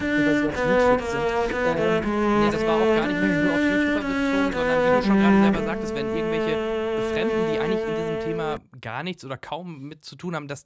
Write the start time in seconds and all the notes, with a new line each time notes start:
0.00 D4
0.55 B3
0.99 A#3
1.52 B3
1.77 A3
2.04 G#3
2.53 A3
3.02 D4
4.01 C#4
4.52 B3
5.03 G3
5.56 A3